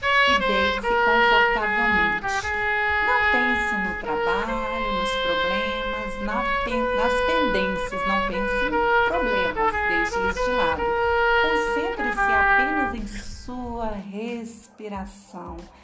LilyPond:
\new Staff \with { instrumentName = "oboe" } { \time 4/4 \tempo 4 = 148 cis''4 c''4 ais'2 | gis'4. g'8 gis'2~ | gis'2 ais'4 c''4~ | c''2.~ c''8 cis''8~ |
cis''8 b'2. cis''8~ | cis''8 b'4 ais'4 b'4 a'8 | gis'4 ais'8 b'4 ais'4.~ | ais'4. gis'8 g'2 | }